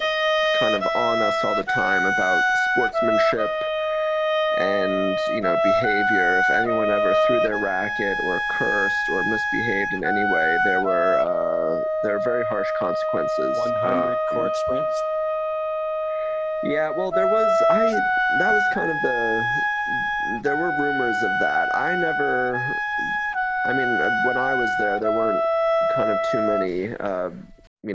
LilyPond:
\new Staff \with { instrumentName = "clarinet" } { \time 4/4 \tempo 4 = 72 dis''4 e''4 fis''4. e''8 | dis''2~ dis''8 e''8 fis''4 | dis''4 gis''2. | fis''4 e''8 dis''2~ dis''8~ |
dis''1~ | dis''8 e''4 fis''4 gis''4.~ | gis''8 fis''2~ fis''8 gis''4 | fis''2 e''2 | }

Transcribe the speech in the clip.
kind of on us all the time about sportsmanship and you know behavior. If anyone ever threw their racket or cursed or misbehaved in any way there were uh there were very harsh consequences. 100 um, court sprints? Yeah well there was i that was kind of the there were rumors of that. I never i mean uh, when i was there there weren't kind of too many uh you